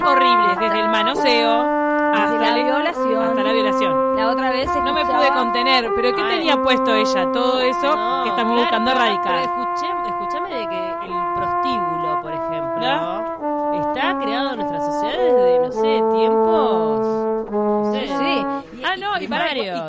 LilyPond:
\new Staff \with { instrumentName = "trombone" } { \time 4/4 \tempo 4 = 103 f'4 e'4 d'2~ | d'4 c'2. | f'2 g'4 c'4~ | c'4 f'2.~ |
f'2 e'4 f'4~ | f'4 e'2 d'4 | cis'4 d'4 b4 a4~ | a2 gis4 cis'4 | }